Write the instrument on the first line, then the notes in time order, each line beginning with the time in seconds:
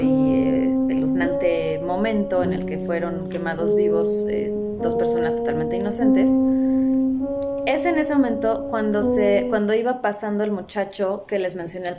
tuba
0.00 C4
1.21 C#4
2.42 F#3
3.58 G#3
4.79 A#3
5.99 C4
7.19 C#4
9.00 B3